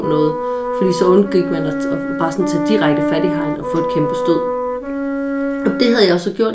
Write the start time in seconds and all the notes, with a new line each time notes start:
0.00 B3
1.22 C#4
2.38 D4
3.61 B3
4.80 C#4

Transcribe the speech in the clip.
noget. Fordi så undgik man at, at bare sådan tage direkte fat i hegn og få et kæmpe stød. Og det havde jeg også gjort.